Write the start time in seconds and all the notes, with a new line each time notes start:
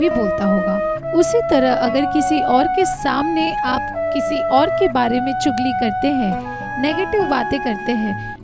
0.00 D#5
1.01 E5
1.96 F#5
2.96 G#5
3.93 E5
4.94 F#5
6.43 G#5